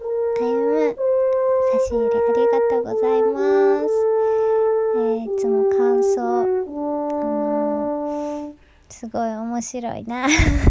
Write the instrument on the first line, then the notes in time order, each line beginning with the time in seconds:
horn
0.00 A#4
0.97 C5
1.90 A#4
2.87 A4
3.35 G4
3.78 A4
5.25 G4
6.20 F#4
6.66 D4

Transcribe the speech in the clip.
ゆむ、差し入れありがとうございます。えー、いつも感想、あのーすごい面白いな っ